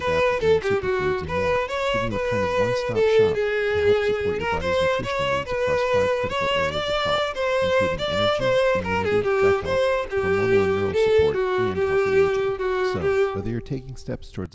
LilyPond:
\new Staff \with { instrumentName = "violin" } { \time 4/4 \tempo 4 = 143 b'4 a'8 g'8 fis'4 b'4 | cis''4 b'2 a'4 | gis'2~ gis'8 ais'8 c''4 | cis''4 b'2 cis''4 |
d''4. c''4. d''4 | c''4 ais'8 gis'8 g'4 c''4 | g'2 a'4 fis'4 | g'2 fis'4 g'4 | }